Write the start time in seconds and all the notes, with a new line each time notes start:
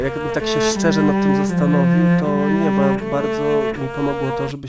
0.02 A#3
0.40 A3
0.74 G3
1.49 F3
2.24 G3
2.99 A3
3.75 A#3